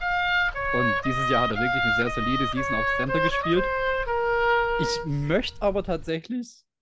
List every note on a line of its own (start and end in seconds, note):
0.00 0.51 F5
0.54 1.03 C#5
1.03 1.53 D#5
1.54 2.05 F5
2.05 2.55 D#5
2.55 3.06 C#5
3.08 3.31 C5
3.31 3.42 C#5
3.42 3.55 D#5
3.55 4.06 C5
4.06 5.08 A#4